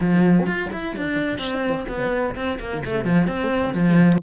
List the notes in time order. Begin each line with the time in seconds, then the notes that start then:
0.00 F3
0.46 F4
0.72 E4
0.96 D4
1.38 C4
1.88 B3
2.35 C4
2.59 A#3
2.85 A3
3.04 F3
3.27 C4
3.74 F3